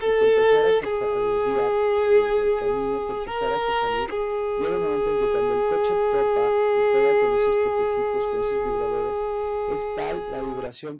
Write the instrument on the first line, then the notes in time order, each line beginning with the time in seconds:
violin
0.00 A4
0.84 G#4
3.26 A#4
4.10 G#4